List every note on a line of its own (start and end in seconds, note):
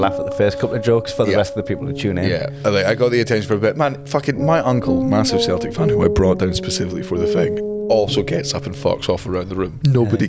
0.00 1.80 C#4
1.80 4.34 C#3
4.37 4.83 C#4
4.84 5.28 C4
5.28 5.74 A#3
5.78 6.22 G#3
6.22 7.14 F#3
7.14 8.06 G#3
8.07 8.99 C#3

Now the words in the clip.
laugh at the first couple of jokes for the Yeah. rest of the people to tune in Yeah, I like, I got the attention for a bit. Man, fucking my uncle, massive Celtic fan, who I brought down specifically for the thing, also gets up and fucks off around the room. Nobody